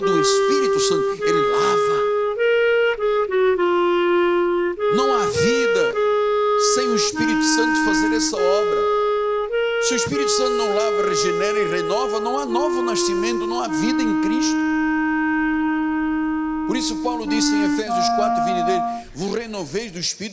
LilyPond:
\new Staff \with { instrumentName = "clarinet" } { \time 4/4 \tempo 4 = 101 g'2 gis'2 | ais'4 gis'8 fis'8 f'2 | gis'4 ais'4 gis'2 | dis'2 gis'2 |
ais'4 gis'2.~ | gis'4 f'2 dis'4~ | dis'1~ | dis'4 d'4 ais2 | }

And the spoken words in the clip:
do Espírito Santo, Ele lava. Não há vida sem o Espírito Santo fazer essa obra. Se o Espírito Santo não lava, regenera e renova, não há novo nascimento, não há vida em Cristo. Por isso, Paulo disse em Efésios 4, 23: Vos renoveis do Espírito